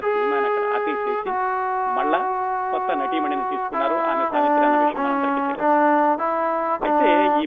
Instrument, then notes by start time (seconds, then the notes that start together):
trombone
0.02 G#4
1.25 F#4
3.72 E4
4.32 D4
4.96 C#4
5.58 D4
6.18 E4
6.84 D4